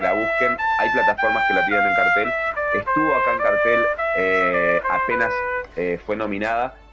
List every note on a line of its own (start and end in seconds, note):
0.00 0.57 E5
0.58 1.14 A5
1.17 1.70 G5
1.70 2.24 F5
2.24 2.52 E5
2.55 2.84 D5
2.86 3.38 C5
3.38 3.95 D5
3.97 4.52 E5
4.52 4.80 D5
4.83 5.10 C5
5.10 5.67 B4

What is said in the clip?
la busquen, hay plataformas que la tienen en cartel, estuvo acá en cartel, eh, apenas eh, fue nominada,